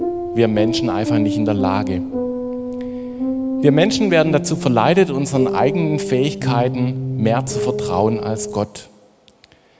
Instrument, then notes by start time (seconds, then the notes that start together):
tuba
0.00 F4
0.55 E4
1.03 D4
1.56 C4
2.12 B3
3.18 C4
4.24 F3
5.34 G3
6.40 C3
7.48 G#3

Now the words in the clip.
wir Menschen einfach nicht in der Lage. Wir Menschen werden dazu verleitet, unseren eigenen Fähigkeiten mehr zu vertrauen als Gott.